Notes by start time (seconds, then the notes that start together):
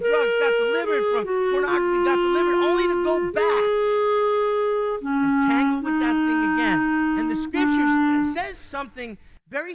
0.00 A#4
0.83 G#4
1.24 F#4
1.66 F4
3.33 G#4
5.00 C#4
5.81 D#4
7.52 D4